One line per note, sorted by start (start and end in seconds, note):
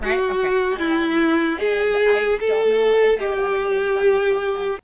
0.04 0.79 F#4
0.79 1.59 E4
1.59 2.39 G#4
2.40 3.19 A4
3.19 4.79 G4